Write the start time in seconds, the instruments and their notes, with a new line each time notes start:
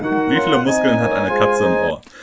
0.00 tuba D#4, trombone F#4, horn A#4, trumpet F#5
0.33 tuba C#4, trombone F4
0.65 tuba C4, trombone D#4, horn D#5, trumpet G#5
0.98 tuba A#3, horn C#5
1.28 tuba G#3, trombone F4, horn C5
1.60 trombone D#4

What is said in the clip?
Wie viele Muskeln hat eine Katze im Ohr?